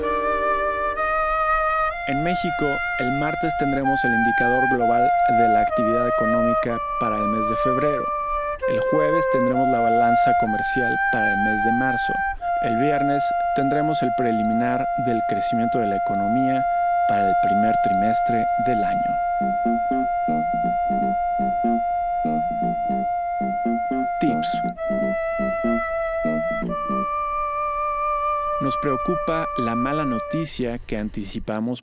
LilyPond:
\new Staff \with { instrumentName = "flute" } { \time 4/4 \tempo 4 = 63 d''4 dis''4 f''2 | g''4 f''4 dis''4 d''4~ | d''4 c''4 f''4 g''4~ | g''4 f''2.~ |
f''1~ | f''1~ | f''2 e''2 | d''1 | }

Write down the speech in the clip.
En México, el martes tendremos el indicador global de la actividad económica para el mes de febrero. El jueves tendremos la balanza comercial para el mes de marzo. El viernes tendremos el preliminar del crecimiento de la economía para el primer trimestre del año. Tips. Nos preocupa la mala noticia que anticipamos